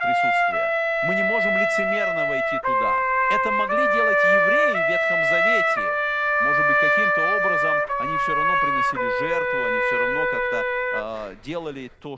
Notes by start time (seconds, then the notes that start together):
0.00 F5
0.52 E5
2.63 C5
3.68 D5
4.73 E5
5.76 D5
7.88 C#5
8.95 B4